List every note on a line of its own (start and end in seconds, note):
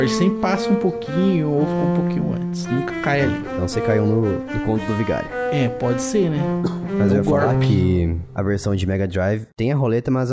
0.00 0.53 A3
0.53 1.06 A#3
1.06 1.58 C4
1.58 2.65 F3
2.65 2.89 F4
2.89 3.16 E4
3.17 3.44 D4
3.45 3.71 C4
3.71 4.23 A#3
4.23 4.47 C4
4.47 4.74 D4
4.78 5.30 D#4
5.30 5.82 B3
5.82 6.35 C4
6.35 6.87 F3
6.87 7.40 G3
7.41 7.95 C3